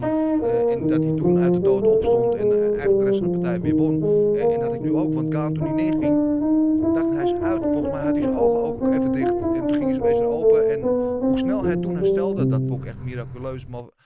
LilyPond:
\new Staff \with { instrumentName = "tuba" } { \time 4/4 \tempo 4 = 150 dis'4 ais4 dis4 f4 | g8 a8 ais4 gis4 g4 | f4 dis4 gis4 ais4 | dis2 dis'4 d'4 |
dis'4 e'4 f'8 e'8 d'8 cis'8 | d'8 c'8 ais4 c'4 f'8 e'8 | d'8 c'8 ais4 a4 b4 | c'4 f4 g4 c4 | }